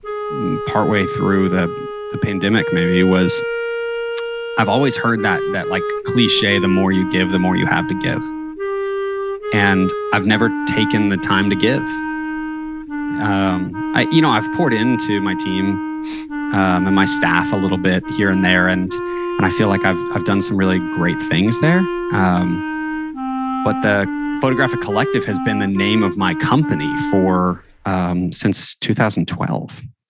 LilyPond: \new Staff \with { instrumentName = "clarinet" } { \time 4/4 \tempo 4 = 70 gis'2. ais'4~ | ais'2 g'8 gis'8 g'8 f'8 | dis'2 g'4 gis'4 | d'4 dis'2 d'4 |
dis'2. d'4~ | d'4 dis'4 f'2 | dis'4 f'4 dis'4 c'4 | d'8 f'8 g'8 c'8 f'8 dis'8 d'4 | }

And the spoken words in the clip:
mm, partway through the the pandemic maybe was I've always heard that that like cliche the more you give the more you have to give. And I've never taken the time to give. Um I you know I've poured into my team um and my staff a little bit here and there and and I feel like I've I've done some really great things there. Um but the photographic collective has been the name of my company for um, since 2012